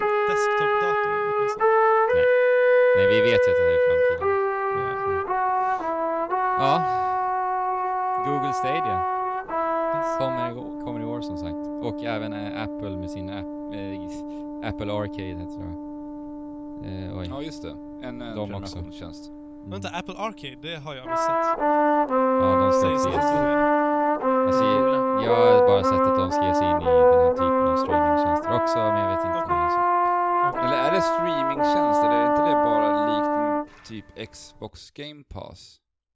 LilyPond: \new Staff \with { instrumentName = "trombone" } { \time 4/4 \tempo 4 = 57 gis'4. a'8 b'2 | g'4 fis'8 e'8 fis'2~ | fis'4 e'4 d'2~ | d'1~ |
d'1 | e'8 d'8 c'4 d'4 c'4 | b8 c'8 d'8 b8 c'8 d'8 e'4 | f'4 e'4 d'2 | }